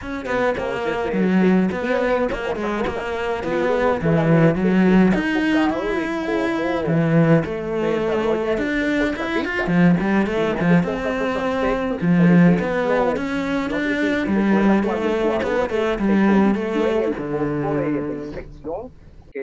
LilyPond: \new Staff \with { instrumentName = "cello" } { \time 4/4 \tempo 4 = 105 cis'8 b8 ais4 fis4 b4 | ais8 gis8 ais4 b4 e4 | fis4 dis'4 e'2 | e4 a2 d'4 |
e'8 f'8 f8 g8 a8 f8 c'4~ | c'4 f4 b4 cis'4 | d'4 g4 a4 b8 a8 | g4 a4 d2 | }